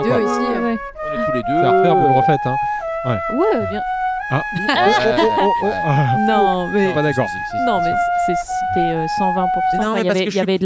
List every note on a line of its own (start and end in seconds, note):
0.00 0.94 C#5
0.94 1.41 D#5
1.41 1.88 F5
1.88 2.35 G5
2.35 2.80 G#5
2.80 3.72 E5
3.72 4.19 F#5
4.19 5.13 G#5
5.16 5.61 A#5
5.61 6.08 G#5
6.08 6.55 G5
6.57 7.50 G#5
7.50 8.43 F5
8.45 8.92 F#5
8.93 9.37 G#5
9.37 9.84 F#5